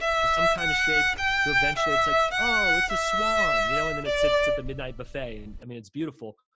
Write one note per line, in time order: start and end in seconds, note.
0.00 0.57 E5
0.57 1.15 F#5
1.17 1.75 G5
1.75 2.31 E5
2.31 2.88 F#5
2.89 4.04 E5
4.05 4.63 D5